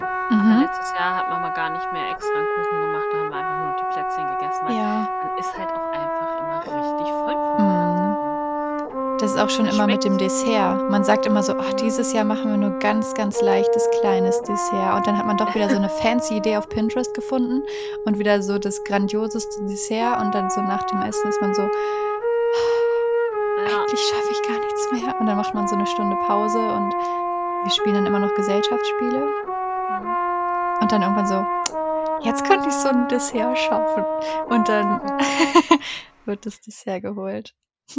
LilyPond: \new Staff \with { instrumentName = "trombone" } { \time 4/4 \tempo 4 = 54 fis'2 gis'4 fis'4~ | fis'4 e'4 d'2 | c'1 | ais4 f'4 dis'4 gis'4~ |
gis'2 fis'4 gis'4 | ais'4 gis'4. fis'8 f'4~ | f'4 gis'4. fis'8 f'4~ | f'8 dis'8 cis'4 dis'4 f'8 cis'8 | }